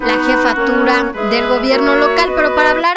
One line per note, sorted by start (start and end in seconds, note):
0.00 0.55 B3
0.00 0.54 D#4
0.00 1.13 F#4
0.00 0.57 B4
0.54 1.12 A#3
0.54 1.11 C#4
0.54 1.14 C#5
1.13 1.69 G#3
1.13 1.69 G#4
1.13 1.70 B4
1.13 2.25 E5
1.69 2.25 A#3
1.69 2.82 F#4
1.69 2.27 C#5
2.25 2.81 B3
2.25 2.83 B4
2.25 2.82 D#5